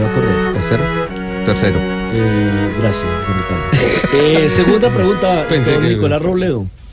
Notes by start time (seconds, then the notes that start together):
0.00 F#3 F#4 A4 D#5
0.53 E3 G#4 B4 E5
1.07 F#3 C#4 A#4 F#5
2.16 B3 D#4 B4
2.43 A#3
2.68 G#3 G#4 E5
3.23 A#3 F#4 C#5
3.75 B3 B4 D#5
4.30 F#3 A#4 C#5
4.81 B3 B4 D#5
5.34 A#3 G#4 F5
5.65 G#3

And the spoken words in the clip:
va a correr? Tercero. Tercero. Eh, gracias, don Ricardo. Eh, segunda pregunta, Pensé don que- Nicolás Robledo.